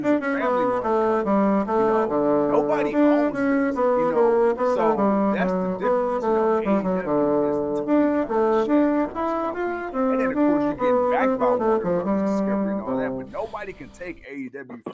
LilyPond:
\new Staff \with { instrumentName = "bassoon" } { \time 4/4 \tempo 4 = 145 d'8 cis'8 b4 a4 g4 | a4 d2 d'4 | cis'4 b4 ais4 b8 a8 | g4 fis4 b4 a4 |
g8 fis8 d2 d'4 | a4 d'4 e'4 f'4 | c'4 d'4 b4 c'8 b8 | a8 f8 g2 c4 | }